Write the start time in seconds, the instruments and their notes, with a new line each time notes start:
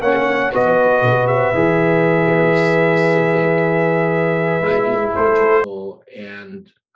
0.00 tuba A#3, trombone C#4, horn C#5, trumpet F#5
0.52 tuba B3, trombone F#4, horn B4, trumpet D#5
1.01 tuba B2
1.26 trumpet E5
1.54 tuba E3, trombone G#4
4.60 tuba G#3, trombone E4
5.15 tuba A3, horn A4, trumpet C5